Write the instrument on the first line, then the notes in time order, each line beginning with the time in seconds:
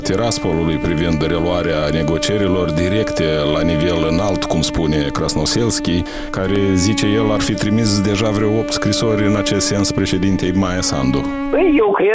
viola
0.00 D4
6.43 C#4
7.52 D4
10.74 C#4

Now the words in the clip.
Tiraspolului privind reluarea negocierilor directe la nivel înalt, cum spune Krasnoselski, care zice el ar fi trimis deja vreo 8 scrisori în acest sens președintei Maia Sandu? Păi